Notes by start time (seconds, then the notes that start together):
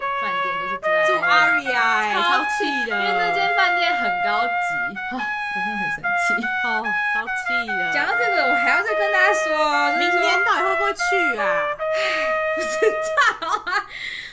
0.00 C#5
0.82 D#5
1.21 F5
1.65 F#5
2.08 G#5
2.89 F5
4.94 F#5
5.17 G#5
6.03 F5
6.41 F#5
6.83 G#5
7.26 F#5
7.45 F5
7.67 F#5
8.10 F5
8.87 D#5
9.71 F5
10.55 E5
10.98 F5
11.37 D5
11.79 D#5